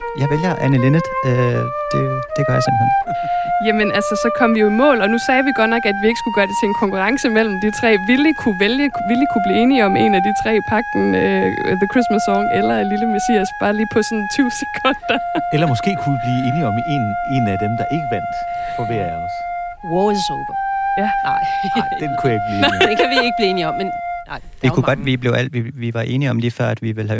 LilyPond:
\new Staff \with { instrumentName = "flute" } { \time 4/4 \tempo 4 = 79 ais'4 c''4 d''4 dis''8 g''8 | f''4 d''4 g''2 | ais''4 gis''2~ gis''8. f''16~ | f''8. g''4 gis''2 f''16~ |
f''8. fis''4 gis''2 f''16~ | f''1~ | f''2 gis''4 g''4~ | g''4 f''2. | }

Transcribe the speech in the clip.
Jeg vælger Anne Linnet. Øh, det, det gør jeg simpelthen. Jamen, altså, så kom vi jo i mål, og nu sagde vi godt nok, at vi ikke skulle gøre det til en konkurrence mellem de tre. Ville I kunne vælge, ville I kunne blive enige om en af de tre, pakken uh, The Christmas Song eller Lille Messias, bare lige på sådan 20 sekunder? Eller måske kunne vi blive enige om en, en af dem, der ikke vandt for hver af os. War is over. Ja. Nej, Nej, den kunne jeg ikke blive enig om. den kan vi ikke blive enige om, men nej, jo kunne mange. godt, vi, blev alt, vi, vi var enige om lige før, at vi ville have